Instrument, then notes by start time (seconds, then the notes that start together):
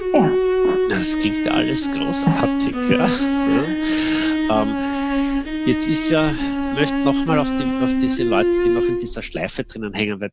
viola
0.00 F#4
0.92 D#4
1.81 C#4
2.73 B3
3.17 C#4
3.62 D#4
4.52 C#4
5.45 D#4
6.37 C#4
7.26 C4
8.17 F4